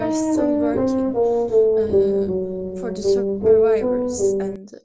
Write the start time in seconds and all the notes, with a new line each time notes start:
0.00 D#4
0.37 D4
0.76 C4
1.14 A#3
1.49 A3
1.91 G3
2.26 F#3
3.02 G3
3.43 A3
3.81 B3
4.18 G3